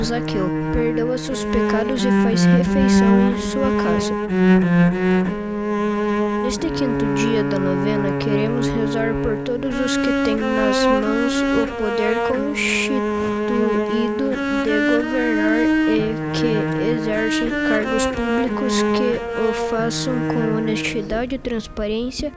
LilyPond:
\new Staff \with { instrumentName = "cello" } { \time 4/4 \tempo 4 = 91 dis2 gis4 g8 f8 | g4 gis4. fis8 f8 fis8 | gis2 cis2~ | cis2~ cis8. cis'4 c'16~ |
c'8. cis'4 ais4 gis4~ gis16~ | gis4.~ gis16 cis'8 d'8 dis'4~ dis'16~ | dis'16 dis4.~ dis16 dis'8 d'8 c'8 ais8 | gis4 ais4 dis2 | }